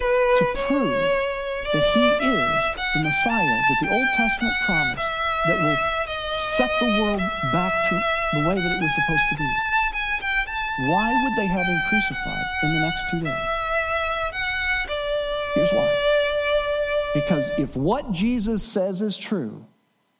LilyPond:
\new Staff \with { instrumentName = "violin" } { \time 4/4 \tempo 4 = 109 b'4 cis''2 d''4 | e''4 fis''8 g''8 a''4 g''4 | fis''4 e''2 dis''4~ | dis''4 e''2~ e''8 fis''8 |
gis''4 a''4 gis''8 g''8 a''4~ | a''4 g''4 fis''2 | e''2 fis''4 d''4~ | d''1 | }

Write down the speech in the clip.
to prove that he is the Messiah that the Old Testament promised that will set the world back to the way that it was supposed to be. Why would they have him crucified in the next two days? Here's why. Because if what Jesus says is true,